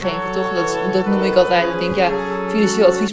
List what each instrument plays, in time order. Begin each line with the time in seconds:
0.00 bassoon F#3, trombone F#4, violin A4, oboe C#5
0.54 bassoon E3
1.05 bassoon D#3, oboe B4
1.53 bassoon F3, trombone C#4, violin G#4
2.08 bassoon F#3, oboe A4
2.60 violin F#4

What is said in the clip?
geven, toch? Dat, dat noem ik altijd. Ik denk, ja, financieel advies